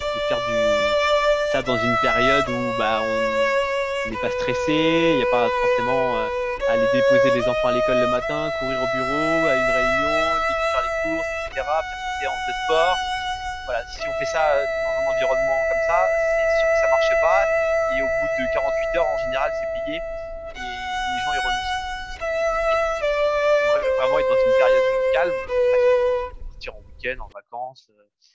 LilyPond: \new Staff \with { instrumentName = "violin" } { \time 4/4 \tempo 4 = 73 d''2 e''4 cis''4~ | cis''4 b'2. | cis''4 dis''4 e''2~ | e''2 fis''2~ |
fis''4 e''2.~ | e''1~ | e''4 fis''2 e''4 | d''4 c''2 b'4 | }